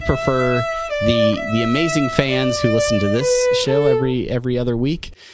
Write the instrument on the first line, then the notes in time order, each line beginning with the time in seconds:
violin
0.00 E5
0.90 D5
1.35 E5
2.28 D5
3.19 B4
3.67 A4